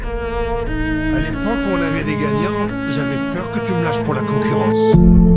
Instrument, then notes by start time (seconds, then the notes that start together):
cello
0.03 A#3
0.66 D#4
1.33 C#4
2.02 G#3
2.69 C#4
3.37 A#3
4.05 G#3